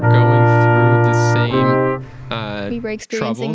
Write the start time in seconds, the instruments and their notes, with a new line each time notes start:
0.00 tuba A#2, trombone D4, horn F4, trumpet A#4
1.49 tuba C3, trombone C4, horn D#4, trumpet G4